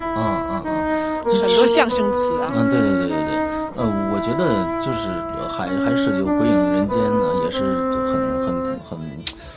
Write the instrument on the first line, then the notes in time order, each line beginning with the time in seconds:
bassoon
0.00 E4
0.63 D#4
1.24 A#3
1.88 B3
2.47 C#4
3.09 D#4
3.78 E4
5.64 C#4
6.24 D4
6.88 B3
7.52 C4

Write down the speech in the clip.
嗯嗯嗯。很多相声词啊，嗯，对对对对对，呃，我觉得就是还还是有《鬼影人间》呢，也是很很很，